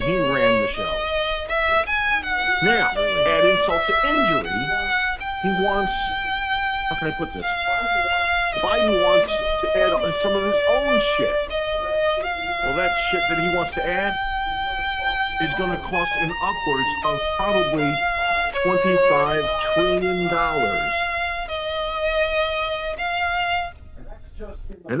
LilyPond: \new Staff \with { instrumentName = "violin" } { \time 4/4 \tempo 4 = 81 cis''4 dis''4 e''8 gis''8 fis''4 | d''4 e''4 fis''4 g''4~ | g''2 f''4. dis''8 | d''8 dis''4 d''2 dis''8~ |
dis''8 f''2 g''4.~ | g''4. gis''8 ais''4 dis''4 | f''4 cis''4 dis''4 f''4~ | f''4 dis''2 f''4 | }